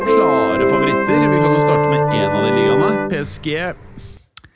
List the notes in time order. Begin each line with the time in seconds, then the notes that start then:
0.00 A3 C4 E4 C5
0.56 G3
1.05 D3 D4 A4
2.07 G4 B4
2.14 G3